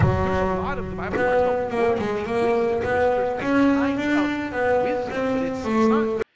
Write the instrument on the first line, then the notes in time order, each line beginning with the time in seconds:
double bass
0.00 F#3
1.16 B3
1.70 A#3
1.98 G#3
2.26 A#3
2.83 B3
3.41 C#4
3.96 D4
4.52 B3
5.10 C4
5.64 A3